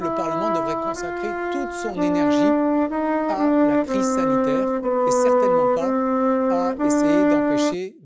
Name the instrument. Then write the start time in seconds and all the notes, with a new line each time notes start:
bassoon
0.00 E4
0.95 F4
1.96 D4
2.89 D#4
3.37 D4
3.86 C4
4.81 B3
5.78 C4
6.77 D4